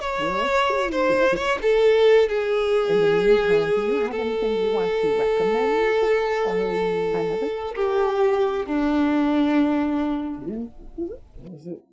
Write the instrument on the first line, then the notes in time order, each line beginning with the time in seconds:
violin
0.00 C#5
0.91 C5
1.36 C#5
1.62 A4
2.29 G#4
4.11 A4
7.75 G4
8.66 D4